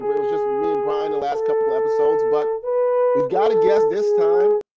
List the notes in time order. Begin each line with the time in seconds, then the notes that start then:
0.00 G#4
1.31 A4
2.63 B4
3.30 A4
3.94 G#4